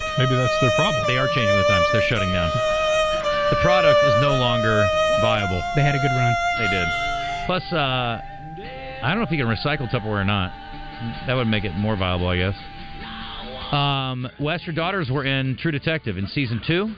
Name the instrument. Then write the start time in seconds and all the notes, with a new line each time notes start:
violin
0.00 D#5
1.05 D5
2.15 D#5
3.23 D5
4.29 D#5
5.38 F5
7.50 G5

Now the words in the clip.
Maybe that's their problem. They are changing with the times. They're shutting down. The product is no longer viable. They had a good run. They did. Plus, uh, I don't know if you can recycle Tupperware or not. That would make it more viable, I guess. Um, Wes, your daughters were in True Detective in season two.